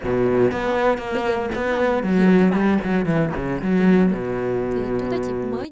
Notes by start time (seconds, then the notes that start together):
0.03 B2
0.51 B3
0.98 A#3
1.55 B3
2.03 F#3
2.53 G3
2.83 F#3
3.05 E3
3.35 C#3
3.62 F#3
4.13 B2